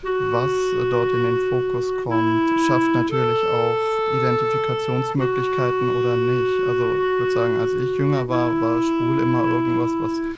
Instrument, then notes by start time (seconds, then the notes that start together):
clarinet
0.03 F#4
2.08 E4
3.10 A4
5.17 F#4
8.28 E4